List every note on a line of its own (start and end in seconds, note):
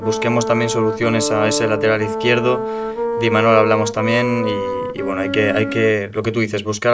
0.00 0.98 A3
0.99 1.97 D3
1.98 2.94 A3
2.94 3.93 A#3
3.94 4.93 B3
4.95 5.91 C#4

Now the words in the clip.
busquemos también soluciones a ese lateral izquierdo Di Manuel hablamos también y, bueno, hay que, hay que, lo que tú dices, buscar